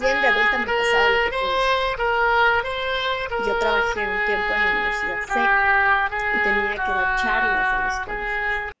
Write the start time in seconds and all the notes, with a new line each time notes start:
0.00 G#4
0.66 A#4
1.31 C5
1.98 A#4
2.63 C5
3.30 A#4
3.95 G#4
5.28 G4
6.10 G#4
6.76 F#4
8.06 G#4